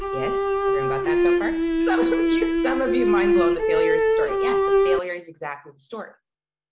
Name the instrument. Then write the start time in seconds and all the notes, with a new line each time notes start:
viola
0.00 G4
1.05 F4
1.40 E4
2.85 F4
3.58 A4
4.28 G4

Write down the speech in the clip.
Yes, everyone got that so far? Some of you, some of you mind blown the failure is the story. Yeah, the failure is exactly the story.